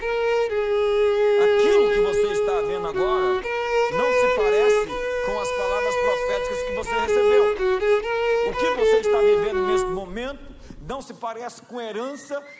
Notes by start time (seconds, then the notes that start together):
0.00 A#4
0.49 G#4
2.93 F#4
3.43 A#4
3.92 B4
4.37 G#4
4.88 B4
6.85 A#4
7.07 G#4
7.58 F#4
7.80 G#4
8.03 A#4
8.53 B4
8.79 A4
9.03 G#4
9.51 F#4